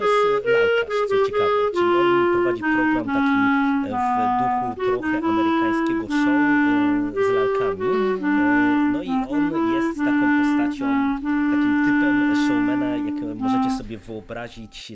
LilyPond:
\new Staff \with { instrumentName = "clarinet" } { \time 4/4 \tempo 4 = 139 gis'4 ais'4 gis'8 g'8 gis'4 | f'2 dis'4 cis'4~ | cis'4 b2 fis'8 dis'8 | e'2 d'2~ |
d'8 g'4. fis'4 d'4~ | d'4 c'8 d'8 e'4 d'4~ | d'4 cis'4 d'2~ | d'2. c'4 | }